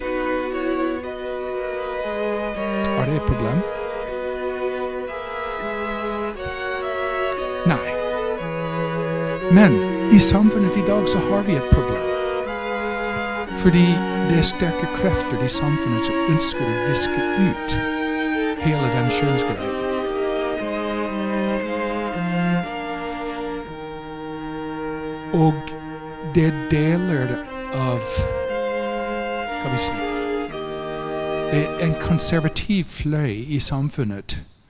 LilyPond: <<
  \new Staff \with { instrumentName = "violin" } { \time 4/4 \tempo 4 = 59 b'8 cis''8 dis''2.~ | dis''4 e''4~ e''16 fis''8 e''8 dis''8.~ | dis''16 cis''2 b'4 dis''8.~ | dis''16 f''4 fis''2 ais''8.~ |
ais''16 gis''4 g''4 f''4 dis''8.~ | dis''4~ dis''16 f''2 g''8.~ | g''1 | f''2 dis''2 | }
  \new Staff \with { instrumentName = "violin" } { \time 4/4 fis'4 b'4. cis''8 b'4~ | b'2~ b'16 cis''4. b'16~ | b'4~ b'16 ais'4 fis'4 b'8.~ | b'4~ b'16 ais'4 b'4 cis''8.~ |
cis''16 b'8 ais'4~ ais'16 a'16 ais'8 gis'8 g'8.~ | g'16 c''2 ais'4.~ ais'16~ | ais'2. c''4~ | c''4 ais'8 gis'8 g'2 | }
  \new Staff \with { instrumentName = "viola" } { \time 4/4 dis'8 e'8 fis'4 gis'8 ais'8 gis'4 | fis'4 gis'4~ gis'16 fis'4. gis'16 | a'16 gis'4 fis'8 e'8 dis'4 fis'8.~ | fis'16 gis'4 cis'4 d'4 e'8.~ |
e'16 f'4 dis'4 d'4 dis'8.~ | dis'2~ dis'16 d'4 dis'8.~ | dis'1~ | dis'4 d'4 ais2 | }
  \new Staff \with { instrumentName = "cello" } { \time 4/4 b4. ais8 gis8 g8 gis8 ais8 | b4 ais8 gis8. ais4 b8.~ | b16 e4 fis4 b,4 b8 ais16~ | ais16 gis4 fis4 b4 cis'8.~ |
cis'16 d'4 dis'4 ais4 c'8 ais16~ | ais16 gis8 g8 gis8 f8 ais4 dis8.~ | dis2 dis'8 d'8 c'8 ais8 | gis4 ais4 dis2 | }
>>